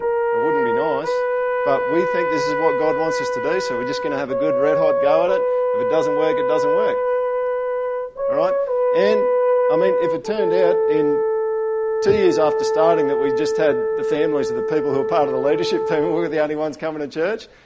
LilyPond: \new Staff \with { instrumentName = "horn" } { \time 4/4 \tempo 4 = 116 ais'2 b'2~ | b'1~ | b'16 cis''2 b'4.~ b'16~ | b'2.~ b'8. cis''16~ |
cis''8. b'2. a'16~ | a'1~ | a'1~ | a'1 | }